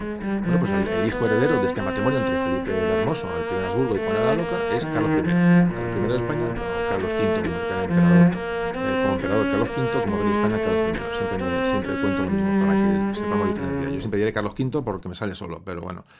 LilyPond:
\new Staff \with { instrumentName = "cello" } { \time 4/4 \tempo 4 = 137 gis8 g8 f8 g8 a8 b4. | c'2 a4 ais4~ | ais4 a4 ais4 dis4 | f4 ais,2 ais4 |
a4 ais4 f4 ais4 | c'4 cis'4 ais4 gis4 | a4 ais4 c'4 cis'4 | g2 gis4 cis4 | }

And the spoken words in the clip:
Bueno, pues el, hijo heredero de este matrimonio entre Felipe el Hermoso, el primer Habsburgo y Juana la Loca es Carlos I. Carlos I de España o Carlos V, como era emperador, eh, como emperador Carlos V, como rey de España Carlos I. Siempre, me, siempre cuento lo mismo para que sepamos diferenciar. Yo siempre diré Carlos V porque me sale solo, pero bueno,